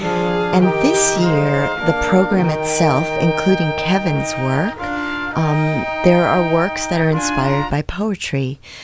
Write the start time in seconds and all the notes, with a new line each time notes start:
0.00 F3 D4 G#4 F5
0.60 D#3 D#4 G4 G5
1.18 G#3 C5 F5
1.78 A#3 D4 A#4
2.37 D#3 D#4 G5
4.17 D#4
4.77 D4 F4 F5
5.32 D#4 G5
7.12 D4 F4 G#5
7.44 A#5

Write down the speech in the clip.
And this year, the program itself, including Kevin's work, um, there are works that are inspired by poetry.